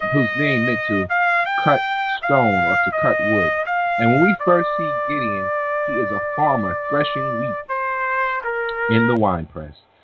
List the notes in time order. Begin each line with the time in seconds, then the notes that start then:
0.00 D#5
1.09 F5
1.45 G5
2.22 F5
2.92 D#5
3.66 F5
4.39 D5
7.68 C5
8.43 A#4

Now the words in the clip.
whose name meant to cut stone or to cut wood. And when we first see Gideon, he is a farmer threshing wheat in the winepress.